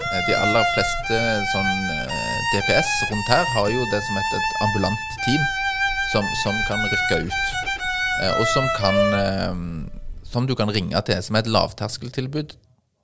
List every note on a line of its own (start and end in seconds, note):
0.00 1.03 F5
1.03 2.06 G5
2.09 2.59 A#5
2.59 2.85 G5
2.85 3.11 G#5
3.12 3.63 A#5
3.64 5.17 A5
5.17 6.20 G5
6.20 6.46 A5
6.47 6.71 G5
6.71 7.22 F#5
7.30 7.52 G5
7.52 7.65 F#5
7.65 7.78 G5
7.78 8.28 F#5
8.28 8.80 E5
8.80 9.32 D5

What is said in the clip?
Eh, De aller fleste sånn eh, DPS rundt her har jo det som heter et ambulant team, som, som kan rykke ut. Og som kan Som du kan ringe til, som er et lavterskeltilbud.